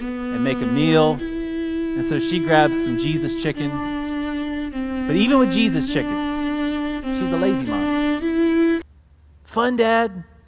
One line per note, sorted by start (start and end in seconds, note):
0.00 1.18 B3
1.18 3.53 E4
3.54 4.71 D4
4.71 5.88 C4
5.88 7.02 D4
7.02 7.61 C4
7.66 8.21 D4
8.21 8.80 E4